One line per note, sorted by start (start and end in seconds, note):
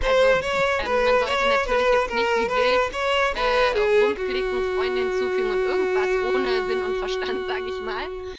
0.02 0.41 C5
0.41 0.83 C#5
0.85 1.26 B4
1.26 1.66 C#5
1.66 2.07 B4
2.08 2.48 A#4
2.48 2.90 B4
2.92 3.34 C#5
3.36 3.74 B4
3.74 4.16 G#4
4.17 8.34 F#4